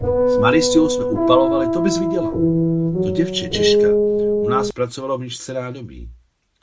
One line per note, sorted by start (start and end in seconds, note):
0.02 1.15 B3
1.15 2.32 E4
2.34 2.93 E3
2.93 3.51 F#3
3.53 4.71 G#3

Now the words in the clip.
S Maristiou jsme upalovali, to bys viděla. To děvče, Češka, u nás pracovalo v míšce nádobí.